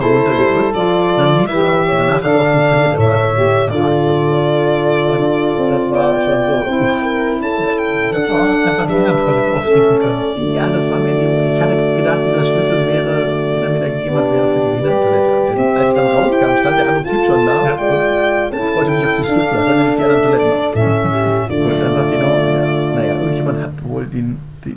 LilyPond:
<<
  \new Staff \with { instrumentName = "violin" } { \time 4/4 \tempo 4 = 81 c''4 d''4 e''4 f''4 | e''4 d''2. | g''2 a''8 g''8 fis''4 | e''4. d''2~ d''8~ |
d''1~ | d''4 e''8 f''8 g''4 a''4 | g''4 a''8 g''8 f''4 e''8 d''8 | e''4 d''2. | }
  \new Staff \with { instrumentName = "horn" } { \time 4/4 a'2 b'8 cis''8 d''4 | cis''4 a'2. | d''4 c''8 ais'8 a'2 | b'4 a'4 fis'2~ |
fis'2. g'4 | b'4 c''4. ais'8 a'4 | d''4 a'2.~ | a'8 g'8 f'2. | }
  \new Staff \with { instrumentName = "saxophone" } { \time 4/4 e'4 f'4 g'4 a'4~ | a'8 g'8 f'2.~ | f'4 e'2 d'4~ | d'4 cis'4 a2~ |
a2. d'4 | g'2. f'4~ | f'4 e'4 d'2 | cis'4 a2. | }
  \new Staff \with { instrumentName = "tuba" } { \time 4/4 a8 g8 f4 e4 d4 | a,4 d2 d'8 c'8 | b4 c'4 cis'4 d'4 | g4 a4 d2~ |
d2. b4 | g4 c'4 e'4 f'4 | gis4 cis'4 d'4 a4 | a,4 d2. | }
>>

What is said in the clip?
runtergedrückt und dann lief es auch. Und danach hat es auch funktioniert. Der war also irgendwie verhakt oder sowas. Und das war schon so, uff. Du hättest auch einfach die Herrentoilette aufschließen können. Ja, das war mir in dem Ich hatte gedacht, dieser Schlüssel wäre, den er mir da gegeben hat, wäre für die Behindertentoilette. Denn als ich dann rauskam, stand der andere Typ schon da Ja. und f- freute sich auf den Schlüssel, hat dann nämlich die anderen Toiletten aufgemacht. Gut, dann sagte ich noch, ja, naja, irgendjemand hat wohl den, die,